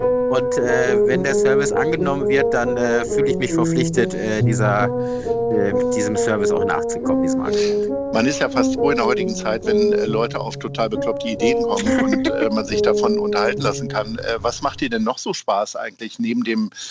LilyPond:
\new Staff \with { instrumentName = "tuba" } { \time 4/4 \tempo 4 = 137 b4. ais8 gis8 fis8 gis4 | ais8 fis8 gis8 ais8 b8 ais8 gis8 fis8 | e4 fis4 b,4 b4 | ais4 b4 ais8 gis8 ais4 |
c'4 gis4 cis'4. c'8 | ais8 gis8 fis4 gis4 cis4~ | cis4 cis'4 ais4 c'4 | cis'4 gis2 cis4 | }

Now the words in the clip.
und äh, wenn der Service angenommen wird, dann äh, fühle ich mich verpflichtet, dieser, diesem Service auch nachzukommen, diesem Angebot man ist ja fast froh in der heutigen Zeit, wenn äh, Leute auf total bekloppte Ideen kommen und äh, man sich davon unterhalten lassen kann. Äh, was macht dir denn noch so Spaß eigentlich neben dem